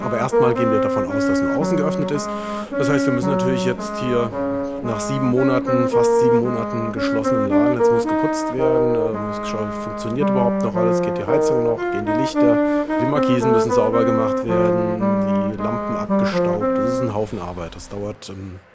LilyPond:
\new Staff \with { instrumentName = "bassoon" } { \time 4/4 \tempo 4 = 112 gis8 ais8 c'4 cis'4 fis4 | gis4 cis'4 fis4 gis4 | cis4 gis4 cis'8 c'8 ais4 | gis4 cis'8 c'8 d'8 ais8 dis'4 |
dis4 gis2 g4 | f4 dis4 f'8 dis'8 d'4 | dis'8 c'8 a8 b8 c'4 f4 | g4 gis4 g8 f8 c'4 | }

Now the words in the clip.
Aber erstmal gehen wir davon aus, dass nur außen geöffnet ist. Das heißt, wir müssen natürlich jetzt hier nach sieben Monaten, fast sieben Monaten geschlossenem Laden, jetzt muss geputzt werden, äh, muss geschaut, funktioniert überhaupt noch alles, geht die Heizung noch, gehen die Lichter, die Markisen müssen sauber gemacht werden, die Lampen abgestaubt. Das ist ein Haufen Arbeit. Das dauert ähm,